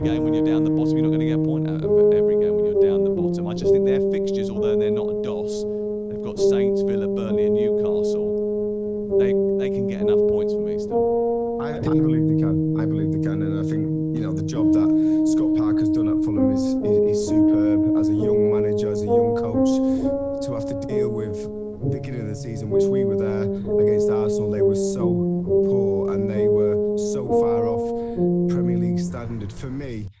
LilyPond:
\new Staff \with { instrumentName = "tuba" } { \time 4/4 \tempo 4 = 66 dis2 gis4 g8 f8 | g4 gis2 g4 | gis2 g4 gis4 | ais4 dis2. |
dis'2 c'8 gis8 dis'4 | gis4 ais8 c'8 cis'4 gis4 | cis4 g4 gis4 g8 f8 | g4 gis4 ais4 f4 | }